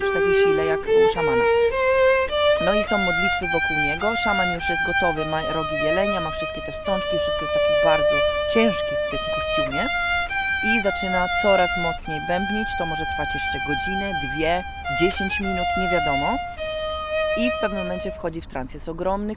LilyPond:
\new Staff \with { instrumentName = "violin" } { \time 4/4 \tempo 4 = 105 g'4. a'8 ais'4 c''4 | d''8 dis''8 f''4 g''4 f''4 | g''4 dis''2. | d''1 |
dis''4 f''4 g''4 f''4~ | f''4 g''2.~ | g''2 f''8 g''16 gis''16 f''4~ | f''4 dis''2. | }